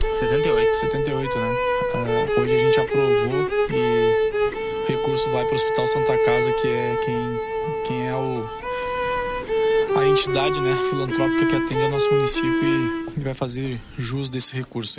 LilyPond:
\new Staff \with { instrumentName = "violin" } { \time 4/4 \tempo 4 = 146 a'2. b'4~ | b'4 a'8 gis'8 a'4 gis'4 | fis'8 gis'8 a'4. gis'8 a'4~ | a'1~ |
a'1~ | a'4 b'2 a'4 | g'4 fis'2 e'4~ | e'8 a'8 gis'4 e'2 | }